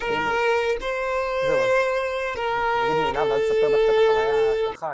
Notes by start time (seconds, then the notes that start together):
0.00 A#4
0.80 C5
2.35 A#4
3.15 A4